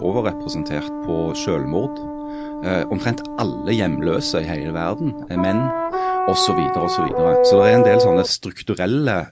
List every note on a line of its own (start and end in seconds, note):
0.00 5.29 D4
5.35 5.92 E4
5.92 7.10 F#4
7.11 8.26 B3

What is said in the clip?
overrepresentert på selvmord. Eh, omtrent alle hjemløse i hele verden er menn, osv. Så, videre, og så, videre. så det er en del sånne strukturelle